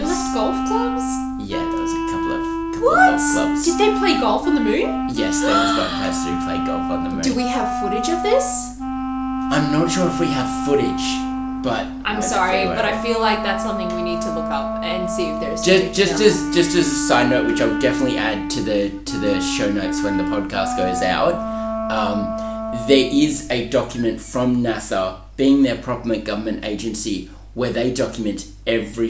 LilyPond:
\new Staff \with { instrumentName = "clarinet" } { \time 4/4 \tempo 4 = 82 c'2 e'2 | d'4 c'4 d'8 c'8 d'4 | c'2 b2 | c'1~ |
c'8 b4 a2~ a8~ | a2 d'2~ | d'2 cis'4 d'4 | b4 a2. | }